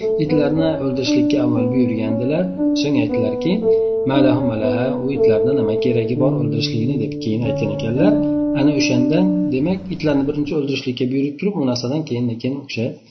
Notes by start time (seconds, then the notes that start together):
0.00 A3
0.28 B3
0.55 C#4
1.05 D4
1.55 B3
2.06 C#4
2.57 D4
3.09 B3
3.61 A3
4.12 D4
4.38 C#4
4.61 B3
5.15 A3
6.13 D3
7.43 C#4
7.97 D4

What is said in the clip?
itlarni o'ldirishlikka avval buyurgandilar. So'ng aytdilarki u itlarni nima keragi bor o'ldirishlikni deb keyin aytgan ekanlar. Ana o'shandan demak itlarni birinchi o'ldirishlikka buyurib turib u narsadan keyin lekin o'sha